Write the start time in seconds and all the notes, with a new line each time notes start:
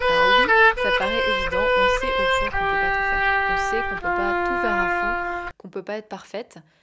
0.00 B4
0.47 A4
0.76 B4
1.00 C5
1.51 B4
2.00 C5
2.51 G4
4.01 F4